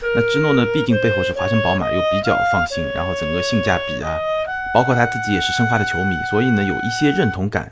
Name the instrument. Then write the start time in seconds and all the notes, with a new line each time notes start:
clarinet
0.02 A#4
0.90 C5
1.35 C#5
1.80 D#5
2.23 F5
2.70 C#5
4.01 D#5
4.46 F#5